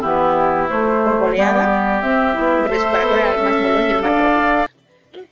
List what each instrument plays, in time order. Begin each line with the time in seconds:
0.00 bassoon E3, clarinet B3, oboe E4, flute G4
0.68 clarinet A3, bassoon A3, flute C5
1.35 bassoon G3, clarinet B3, oboe G4, flute D5
2.01 bassoon C4, clarinet C4, flute E5
2.33 bassoon B3, clarinet E4
2.67 bassoon A3, clarinet A4, oboe C5
2.99 bassoon B3
3.35 bassoon C#4, oboe E5
4.00 bassoon D4, oboe D5, flute F5